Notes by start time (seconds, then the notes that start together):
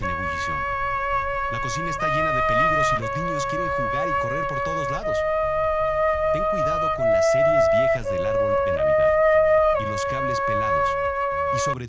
0.01 C#5
1.99 D#5
3.00 C#5
5.00 D#5
6.97 E5
8.03 C#5
8.76 D#5
9.75 C#5